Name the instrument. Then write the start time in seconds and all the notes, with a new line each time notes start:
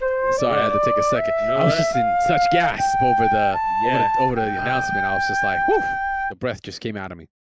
flute
0.00 C5
0.38 D5
1.15 E5
1.92 F5
2.77 G5
3.52 A5
4.35 G5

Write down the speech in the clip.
Sorry, I had to take a second. Know I was what? just in such gasp over the Yeah. over the, over the Wow. announcement. I was just like, whew, the breath just came out of me.